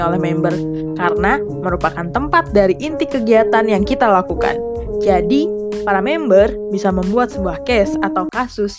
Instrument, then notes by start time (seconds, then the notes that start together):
tuba
0.00 D#3
0.99 G#3
1.47 C#3
2.89 C#4
3.34 G#3
3.84 C#4
4.35 A#3
4.85 G#3
7.30 C#4
7.83 D#4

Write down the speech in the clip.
oleh member karena merupakan tempat dari inti kegiatan yang kita lakukan. Jadi, para member bisa membuat sebuah case atau kasus